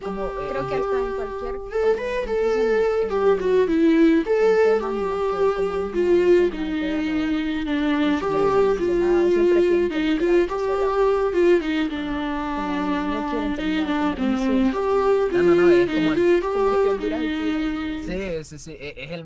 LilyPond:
\new Staff \with { instrumentName = "viola" } { \time 4/4 \tempo 4 = 106 g'2. a'8 b'8 | a'4. g'8 fis'8 e'4 a'8~ | a'8 g'2 f'4 dis'8~ | dis'4. d'4 g'4 f'8~ |
f'4. dis'8 f'8 g'4. | f'8 dis'8 d'2. | dis'8 d'8 c'4 g'4 f'4 | dis'8 f'8 g'4 dis'2 | }